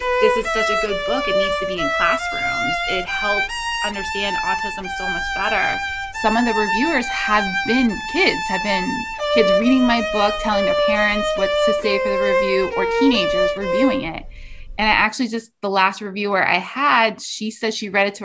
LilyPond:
\new Staff \with { instrumentName = "violin" } { \time 4/4 \tempo 4 = 137 b'4 e''4 d''2 | e''4 f''2 g''4 | ais''4 a''2 g''4~ | g''2 a''2 |
g''2 a''2~ | a''4 d''4 dis''2 | d''4 dis''4 d''4 c''4~ | c''4 ais'4 d''4 c''4 | }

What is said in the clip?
this is such a good book. It needs to be in classrooms. It helps understand autism so much better. Some of the reviewers have been kids, have been kids reading my book, telling their parents what to say for the review, or teenagers reviewing it. And I actually just, the last reviewer I had, she said she read it to